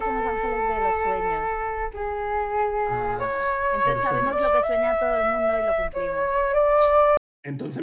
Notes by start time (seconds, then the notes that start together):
0.00 A4
1.93 G#4
3.19 C#5
4.31 D5
4.62 E5
5.93 C#5
6.54 D5